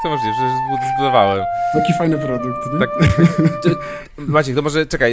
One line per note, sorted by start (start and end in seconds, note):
0.00 0.67 A5
0.67 1.35 G5
1.37 2.04 F5
2.06 2.38 D#5
2.38 4.06 D5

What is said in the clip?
to możliwe? Przecież zbudowałem. Taki fajny produkt, nie? Tak. Maciek, to może czekaj,